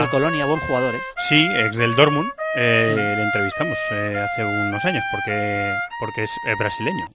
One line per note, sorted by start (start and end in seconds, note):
0.01 0.54 C#5
0.54 1.13 C5
1.16 1.74 F5
1.76 2.35 C#5
2.38 2.95 D#5
2.95 3.51 F5
3.51 4.10 D#5
4.13 4.72 F5
4.72 5.29 G5
5.29 5.88 F5
5.90 7.07 A#5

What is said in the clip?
de Colonia, buen jugador, ¿eh? Sí, ex del Dortmund. Eh. Le entrevistamos eh, hace unos años porque porque es, es brasileño.